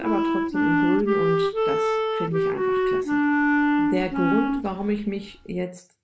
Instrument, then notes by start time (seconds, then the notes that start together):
clarinet
0.00 E4
0.50 D4
1.03 G4
1.52 A4
2.31 G4
2.55 F#4
3.03 D4
4.10 C#4